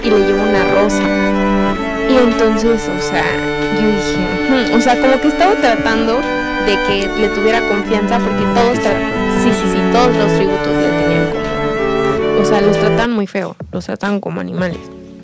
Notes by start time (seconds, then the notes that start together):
0.00 B3 D4 G4 G5
0.88 G3 B4 F#5
1.33 E5
1.76 A3 C#4 A4
2.62 D3 D4 F#5
4.37 D4
5.25 C#4
6.09 B3 B4 G5
6.96 A3 F#4 F#5
7.84 G3 B4 E5
8.70 A3 C#4 A4
9.13 G3 B3
9.57 F#3 C#4
10.03 E3
10.45 D3 D4 F#5
10.87 E3
11.32 D3 A3 E5
11.76 C#3 G4
12.18 D3 F#4 D5
12.61 E3 G4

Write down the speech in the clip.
y le lleva una rosa. Y entonces, o sea, yo dije, o sea, como que estaba tratando de que le tuviera confianza porque todos sí sí sí todos los tributos le tenían como o sea los trataban muy feo los trataban como animales.